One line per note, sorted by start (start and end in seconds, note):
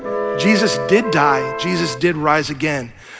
0.00 1.02 G#3
0.00 2.01 E4
0.00 1.00 B4
0.00 1.02 D5
1.00 2.02 A3
1.00 2.00 A4
1.00 2.02 C5